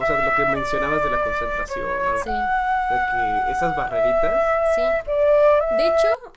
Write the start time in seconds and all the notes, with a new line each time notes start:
0.00 E5
0.55 D5
1.68 C#5
2.25 F#5
3.90 E5
5.06 D5
5.60 E5